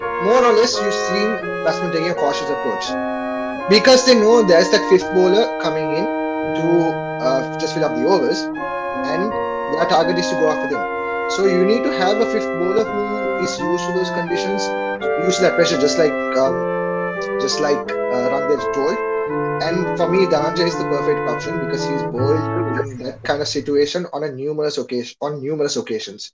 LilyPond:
<<
  \new Staff \with { instrumentName = "trumpet" } { \time 4/4 \tempo 4 = 84 cis''4 dis''4 gis''4 ais''4 | gis''2 ais''4 g''4~ | g''1 | gis''4 ais''4 gis''4 f''4 |
e''2 f''4 a''4 | g''4 f''4 e''4 d''4~ | d''4 e''4 c''4 b'4 | a'4 b'2 a'4 | }
  \new Staff \with { instrumentName = "horn" } { \time 4/4 ais'4 c''4 cis''2 | dis''4 cis''8 b'8 ais'2~ | ais'1 | cis''2 c''4 ais'4 |
c''1 | b'4 d''4. c''4. | b'8 a'8 b'4 a'4. gis'8 | a'2 gis'4 e'4 | }
  \new Staff \with { instrumentName = "trombone" } { \time 4/4 f'4 fis'4 gis'4 fis'4~ | fis'4 f'2 dis'4~ | dis'1 | f'2 dis'4 f'4 |
g'2 c'4 f'8 e'8 | d'4 g'2 a'4 | g'8 f'8 e'2 f'8 e'16 d'16 | c'8 d'16 e'16 f'4 e'8 d'8 cis'4 | }
  \new Staff \with { instrumentName = "tuba" } { \time 4/4 ais4 gis8 fis8 f4 ais4 | c'4 cis'4 d'4 dis'4~ | dis'4 dis2 dis'4 | cis'8 c'8 ais4 c'4 cis'4 |
c'2 gis8 g8 f4 | g4 a8 b8 c'4 f4 | g4 gis4 a4 d8 e8 | f8 e8 d4 e4 a,4 | }
>>